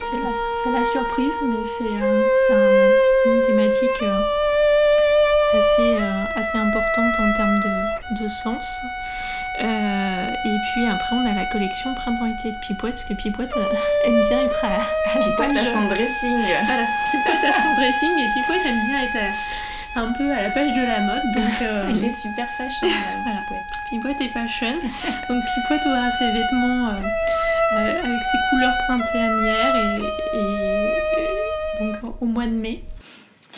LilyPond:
\new Staff \with { instrumentName = "violin" } { \time 4/4 \tempo 4 = 60 ais'2 c''2 | d''2 e''2 | fis''1~ | fis''4. d''4 dis''4 gis''8~ |
gis''1 | fis''2 gis''2~ | gis''4 fis''2 e''4 | fis''4 e''4 dis''2 | }